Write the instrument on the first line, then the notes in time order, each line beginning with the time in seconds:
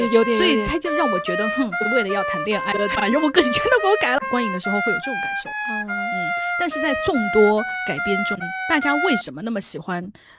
trumpet
0.00 C5
0.84 D5
1.25 D#5
1.71 F5
2.08 D5
2.51 C5
3.35 D5
3.77 D#5
4.20 C5
4.63 F5
5.02 G5
5.44 G#5
5.87 F5
6.70 D#5
7.13 F5
7.57 F#5
7.96 F5
8.39 F#5
8.81 F5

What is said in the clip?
对？所以他就让我觉得，哼，为了要谈恋爱，把人物个性全都给我改了。观影的时候会有这种感受，哦，嗯。但是在众多改编中，大家为什么那么喜欢